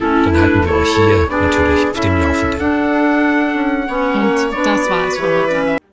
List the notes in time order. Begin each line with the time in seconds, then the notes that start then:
0.00 A3 C#4 E4 A4
0.33 D4 B4
0.64 E4 A4 C#5
1.28 B3 D4 G#4 D5
1.92 C#4 E4 A4 E5
2.58 D4 F#5
3.54 C#4
3.87 B3 C#4 C#5
4.20 A#3
4.51 B3 D4 D5
4.85 F#4 B4
5.14 E3 G4 C#5
5.47 C#4 D5
5.66 E5